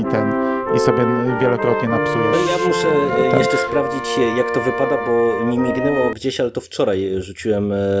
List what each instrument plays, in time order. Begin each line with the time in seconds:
0.00 tuba C4, trombone C4, horn E4, trumpet G4
0.65 tuba A3, horn F#4, trumpet A4
1.23 tuba G3, trombone D4, horn G4, trumpet A#4
1.55 trombone D#4, horn A4, trumpet C5
1.85 tuba D3, trombone F4, horn A#4, trumpet D5
2.17 tuba D#3
2.46 tuba F3, horn A4, trumpet C5
3.07 tuba A3, horn C5, trumpet F5
3.66 tuba A#3, horn A#4, trumpet D5
5.55 tuba C4, trombone D#4, trumpet D#5
5.86 horn A4